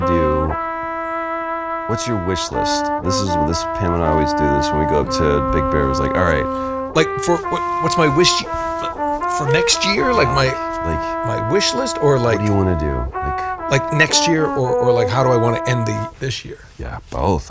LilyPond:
\new Staff \with { instrumentName = "trombone" } { \time 4/4 \tempo 4 = 119 c'4 e'2.~ | e'4 d'4 c'8 d'8 e'4 | d'2 c'2~ | c'4.~ c'16 g'4 f'4~ f'16~ |
f'8. e'4 d'8 f'8 ais'8 e'8 f'16~ | f'8. e'2.~ e'16~ | e'2 fis'4 e'4 | d'8 cis'8 b4 e'2 | }